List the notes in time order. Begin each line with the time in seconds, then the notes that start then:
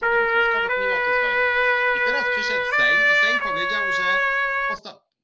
0.02 A#4
0.68 B4
2.71 D5
3.40 C#5